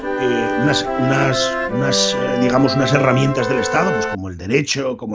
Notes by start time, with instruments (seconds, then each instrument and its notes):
0.00 bassoon B3, cello D4, flute G4, clarinet G5
0.84 bassoon C4, cello E4, clarinet E5
1.30 cello F4, flute C5
1.68 bassoon G3, cello G4, flute B4, clarinet D5
2.53 bassoon C4, flute C5, clarinet E5
3.36 bassoon B3, cello A4, clarinet F#5
3.79 bassoon A3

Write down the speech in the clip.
eh, unas, unas, unas eh, digamos, unas herramientas del Estado, pues como el derecho, como